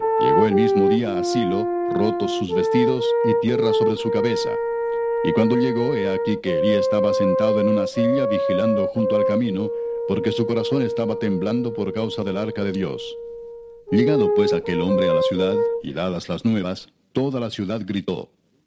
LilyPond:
\new Staff \with { instrumentName = "horn" } { \time 4/4 \tempo 4 = 121 a'4 g'4 f'2~ | f'4 a'4 ais'4 a'4 | ais'1~ | ais'4 c''2. |
cis''2 c''4 ais'4~ | ais'1~ | ais'1 | gis'4. ais'8 c''4 ais'4 | }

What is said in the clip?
llegó el mismo día a Silo, rotos sus vestidos y tierra sobre su cabeza. Y cuando llegó, he aquí que Elí estaba sentado en una silla vigilando junto al camino, porque su corazón estaba temblando por causa del arca de Dios. Llegado pues aquel hombre a la ciudad, y dadas las nuevas, toda la ciudad gritó.